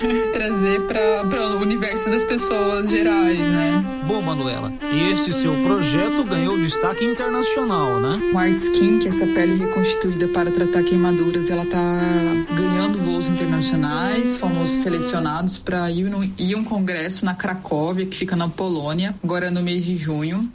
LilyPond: \new Staff \with { instrumentName = "viola" } { \time 4/4 \tempo 4 = 125 a'4 g'4 a'8 g'4. | a'4 g'4 e'4 d'4 | c'2 d'4 c'4 | d'4 c'8 e'8 a'8 ais'8 a'4 |
g'4 f'8 e'8 f'4 e'4 | a'4 f'2.~ | f'4 e'4 d'4 c'4~ | c'4 b4 c'4 b4 | }